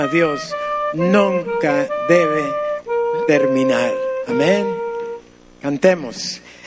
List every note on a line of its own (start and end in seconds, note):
0.00 0.47 D#5
0.48 0.96 D5
0.97 1.44 C5
1.44 1.65 A#4
1.65 1.87 C5
1.87 2.82 D5
2.86 3.32 A#4
3.32 4.26 C5
4.26 5.21 A#4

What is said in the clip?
a Dios nunca debe terminar. Amén. Cantemos.